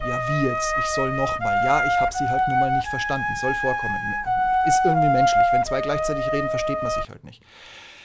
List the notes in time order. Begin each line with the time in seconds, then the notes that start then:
0.00 D#5
1.40 F5
2.12 F#5
2.83 G#5
4.24 F#5
4.94 F5
5.65 D#5